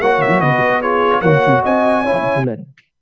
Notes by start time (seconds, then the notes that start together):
0.00 A#3 F#4 C#5 F#5
0.21 E5
0.40 B3 B4 D#5
0.80 F4 G#4 C#5
1.21 A#3 F#4 C#5 F#5
1.62 C4 D#5 G#5
2.02 C#4 E4 C#5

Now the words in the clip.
empat bulan kita. Crazy. Empat bulan